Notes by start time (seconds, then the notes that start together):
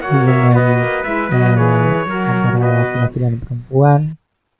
0.00 A#3 F#4 C#5 F#5
0.26 E5
0.52 B3 B4 D#5
0.78 A#3
1.03 G#3 E4 E5
1.29 F#3 F#4 D#5
1.55 E3 G#4 C#5
2.05 F#3 F#4 A#4
2.58 B2 B4 D#5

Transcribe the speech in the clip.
Hubungan uh, antara laki-laki dan perempuan